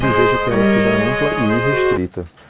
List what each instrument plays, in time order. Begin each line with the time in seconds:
0.00 double bass G#3, viola G#4, trumpet C5, violin D#5
0.49 double bass G3, viola A#4, trumpet C#5
0.98 double bass G#3, viola G#4
1.48 trumpet C5
1.72 viola F#4